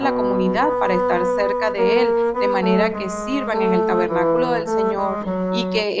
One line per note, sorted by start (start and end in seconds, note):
0.00 0.57 B2
0.58 1.75 B3
1.76 2.33 A#3
2.33 2.60 B3
2.60 2.89 A3
2.93 3.51 G#3
3.51 4.07 A3
4.07 4.64 E3
4.64 4.94 A3
4.95 5.24 G#3
5.24 5.83 F#3